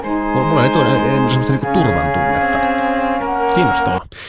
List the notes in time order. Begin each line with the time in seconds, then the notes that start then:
0.00 G#3 D#4 C5 G#5
1.59 C#3 C#4 G#4 F5
2.40 C4
3.20 A#3 A#4 F#5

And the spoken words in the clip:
Mulla ei tuo sellaista niin kuin turvan tunnetta. Että Kiinnostavaa.